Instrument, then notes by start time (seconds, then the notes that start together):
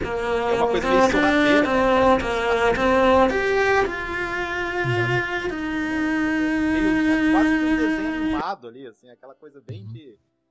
cello
0.04 A#3
0.83 C4
1.12 D4
1.65 C4
2.20 A#3
2.75 C4
3.30 G4
3.85 F4
5.50 D#4